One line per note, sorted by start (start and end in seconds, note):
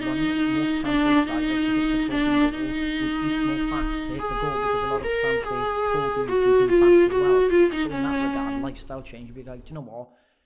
0.00 0.83 D#4
0.85 1.26 D4
1.26 2.09 D#4
2.10 2.52 D4
2.52 4.18 D#4
4.18 5.02 G#4
5.03 5.43 A#4
5.43 6.27 G#4
6.28 6.68 F#4
6.68 7.09 F4
7.10 7.49 F#4
7.49 7.70 F4
7.71 7.89 D#4
7.89 8.73 C#4